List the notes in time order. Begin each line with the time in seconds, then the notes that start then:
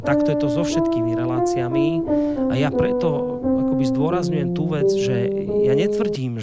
0.03 D4
0.71 E4
1.36 F4
1.70 E4
2.07 D4
2.36 C4
2.73 B3
3.43 C4
4.09 F3
4.79 G3
5.47 G#3